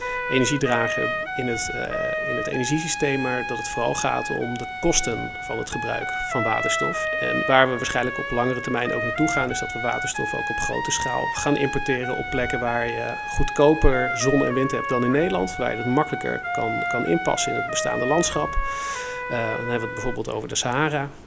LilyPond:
\new Staff \with { instrumentName = "trumpet" } { \time 4/4 \tempo 4 = 95 b'4 dis''4 fis''4 dis''4 | gis''2. fis''4~ | fis''4 gis''8 fis''8 e''4 dis''4 | cis''2 dis''8 f''8 fis''4 |
gis''4 ais''4 gis''4 fis''4 | gis''2 f''8 dis''8 cis''4 | fis''2 f''4 fis''8 f''8 | dis''4 cis''4 b'2 | }